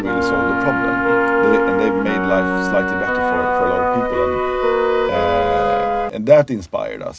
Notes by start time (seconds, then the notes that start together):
0.00 A#2 C#4 F4 A#4
1.03 A#3
2.04 F#3 F#4
3.04 B3 D#5
4.09 F#4 B4
4.61 A#3
5.09 G#3 G#4 F5